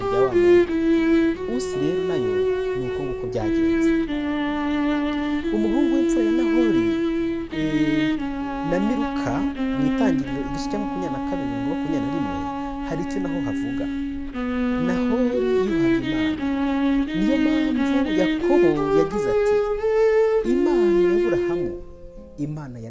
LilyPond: \new Staff \with { instrumentName = "viola" } { \time 4/4 \tempo 4 = 88 g'8 f'8 e'4 fis'2~ | fis'4 e'4 d'2 | e'2. dis'4 | cis'2 c'4 cis'4~ |
cis'1~ | cis'4 b4. fis'8 e'8 dis'8 | cis'4 dis'4 cis'8 dis'8 f'8 g'8 | gis'4 a'4 f'2 | }